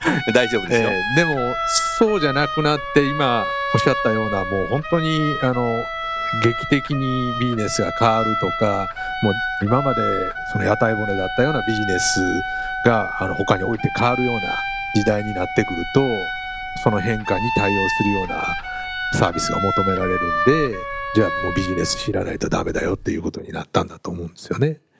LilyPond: \new Staff \with { instrumentName = "oboe" } { \time 4/4 \tempo 4 = 87 fis''4 gis''4 e''4 dis''4 | cis''2. dis''4 | e''2 dis''4 e''4~ | e''4 fis''4 e''4 fis''4~ |
fis''1 | g''2 fis''2~ | fis''4 a''4. g''8 fis''4 | e''4 d''4 cis''2 | }